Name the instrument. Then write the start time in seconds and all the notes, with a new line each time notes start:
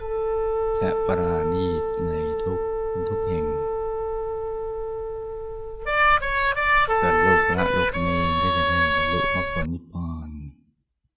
oboe
0.00 A4
5.85 D5
6.20 C#5
6.55 D5
6.88 A4
7.57 B4
7.92 C#5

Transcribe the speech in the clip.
จะปราณีตในทุกทุกแห่งส่วนลูกละลูกเนนก็จะได้บรรลุมรรคผลนิพพาน